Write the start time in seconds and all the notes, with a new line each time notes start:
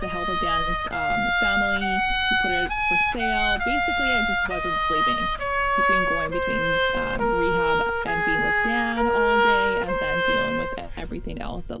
0.00 D#5
0.91 F5
1.80 F#5
2.69 G#5
3.19 F#5
3.59 F5
4.49 D#5
5.39 C#5
6.31 C5
7.18 A#4
8.06 G#4
8.96 A#4
9.87 C5